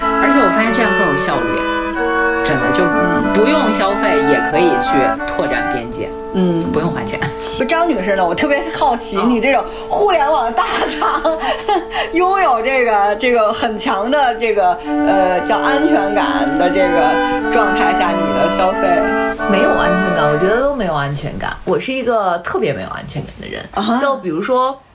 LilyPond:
<<
  \new Staff \with { instrumentName = "flute" } { \time 4/4 \tempo 4 = 93 e''4 d''2 cis''4 | d''4 e''4. fis''8 g''4 | fis''4 e''2.~ | e''1~ |
e''1~ | e''2. fis''4~ | fis''2 g''4 fis''4 | e''2 d''2 | }
  \new Staff \with { instrumentName = "oboe" } { \time 4/4 e'4 a'4 b'4 fis'4~ | fis'4 b'4 a'4 d'8 e'8 | fis'8 g'8 a'2.~ | a'1~ |
a'1~ | a'1~ | a'2 b'4 fis'4 | b'4 a'8 g'8 fis'2 | }
  \new Staff \with { instrumentName = "clarinet" } { \time 4/4 cis'4 fis'4 e'2 | d'2 cis'4 b8 a8 | d'4 cis'2.~ | cis'1~ |
cis'1~ | cis'2. d'4~ | d'1~ | d'4 cis'4 a2 | }
  \new Staff \with { instrumentName = "bassoon" } { \time 4/4 a8 gis8 fis4 gis4 ais4 | b8 a8 g4 a4 b8 cis'8 | d'4 a2.~ | a1~ |
a1~ | a2. d'4 | d4 cis'4 b4 a4 | g4 a4 d2 | }
>>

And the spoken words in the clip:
而且我发现这样更有效率。真的就不用消费也可以去拓展边界，嗯，不用花钱。不，张女士呢？我特别好奇，你这种互联网大厂拥有这个这个很强的这个呃叫安全感的这个状态下，你的消费没有安全感，我觉得都没有安全感。我是一个特别没有安全感的人，啊就比如说